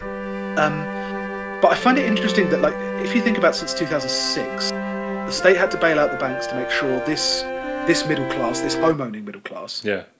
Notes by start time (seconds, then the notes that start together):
0.00 G3 G4 B4 D5
1.77 F#3 A4 C5
2.67 G3 G4 B4
3.57 C4 C5 E5
4.49 G3
5.37 A3 F4 F5
6.26 A#3 D5 G5
7.16 C4 C5
7.62 D4
8.07 C3 E4
8.49 A#4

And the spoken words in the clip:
Um but i find it interesting that like if you think about since 2006 the state had to bail out the banks to make sure this this middle class, this home owning middle class, Yeah.